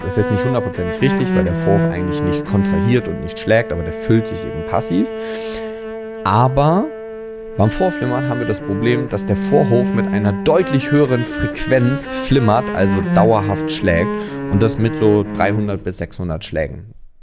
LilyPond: \new Staff \with { instrumentName = "cello" } { \time 4/4 \tempo 4 = 122 b4. a8 g8 fis8 e4 | d4 g4 a2~ | a1~ | a2.~ a8 d'8~ |
d'4. d4 g4.~ | g4. c'8 d'8 dis'8 d'8 dis'8 | cis'8 c'8 ais8 gis8 g8 f8 dis4 | gis4 cis4 dis4 gis,4 | }